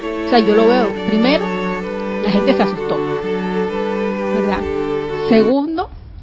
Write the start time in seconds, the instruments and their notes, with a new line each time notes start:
0.00 cello A3, viola E4, violin A4 C#5
0.48 cello G3
0.93 cello F#3, viola D4, violin D5
1.39 violin C#5
1.81 cello G3, violin B4
2.33 violin G4
2.75 cello D3, violin F#4 A4
3.22 cello F#3, violin A4
3.68 cello G3, violin B4
4.15 violin G4
4.60 cello D3, violin A4
5.09 violin F#4
5.27 viola C4